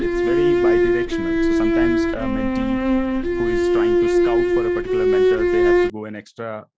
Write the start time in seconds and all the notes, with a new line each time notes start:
0.00 F4
1.10 E4
2.17 C4
3.23 F4
4.85 F#4
5.37 F4